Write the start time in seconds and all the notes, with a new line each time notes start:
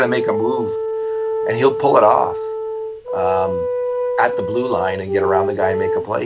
0.00 A4
3.05 B4
5.06 G4
5.57 A4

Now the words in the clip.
to make a move, and he'll pull it off um, at the blue line and get around the guy and make a play.